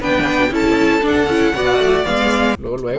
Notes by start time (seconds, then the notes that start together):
0.00 B3 D4 B4 G5
0.50 C#4 E4 A4 A5
1.01 D4
1.08 F#5
1.26 C#4 E4
1.54 B3 F#4 D5
1.78 A3
2.05 G#3 B3 F5